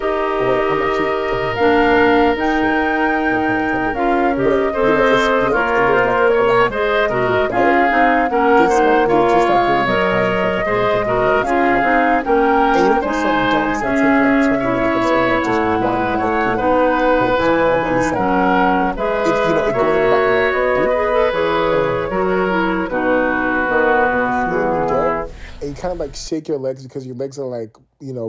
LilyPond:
<<
  \new Staff \with { instrumentName = "flute" } { \time 4/4 \tempo 4 = 76 dis''2 f''4 g''4~ | g''4 f''8 dis''4. cis''8 c''8 | cis''8 dis''4 f''4 fis''4 f''8~ | f''8 dis''2 f''4 g''8~ |
g''8 gis''4 e''2 fis''8~ | fis''2 gis''4 fis''4 | e''2 dis''4 cis''4~ | cis''4 b'2 gis'4 | }
  \new Staff \with { instrumentName = "oboe" } { \time 4/4 ais'1~ | ais'2 c''4 f'4 | cis''8 c''8 ais'8 gis'4 ais'8 c''8 cis''8~ | cis''4. c''8 ais'8 gis'4 ais'8~ |
ais'8 c''4 gis'4 cis''4. | b'8 cis''8 b'2 ais'4 | b'4 cis''4. b'4. | ais'4 fis'2~ fis'8 e'8 | }
  \new Staff \with { instrumentName = "clarinet" } { \time 4/4 g'2 d'4 dis'4~ | dis'4 f'8 g'8 a'4 ais'4~ | ais'8 gis'8 fis'8 f'8 dis'8 cis'8 dis'8 f'8~ | f'8 ais'4 gis'8 fis'8 f'8 dis'8 cis'8~ |
cis'8 dis'4 cis'4 e'4.~ | e'4 dis'4 e'8 dis'8 cis'4 | gis'4 fis'4. gis'16 a'16 gis'4 | fis'8 e'8 dis'4 b2 | }
  \new Staff \with { instrumentName = "bassoon" } { \time 4/4 dis'2 ais4 dis'4~ | dis'4 cis'4 c'4 ais4~ | ais8 gis4 cis'8 c'8 ais4. | gis8 fis4 gis4 cis'8 c'8 ais8~ |
ais8 gis4 cis'4. b8 a8 | gis8 a8 b4 e4 fis4 | gis4 ais4 b4 e4 | fis4 b,4 dis8 b,8 e4 | }
>>